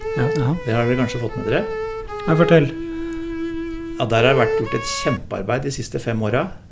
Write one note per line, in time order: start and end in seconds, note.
0.00 0.51 A4
0.52 1.28 B4
1.28 2.06 A4
2.07 2.58 G#4
2.58 4.14 E4
4.15 4.65 A4
4.65 5.17 C#5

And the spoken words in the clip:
ja. Ja. Det har dere kanskje fått med dere. Ja, fortell. Ja, Der har det vært gjort et kjempearbeid de siste fem åra.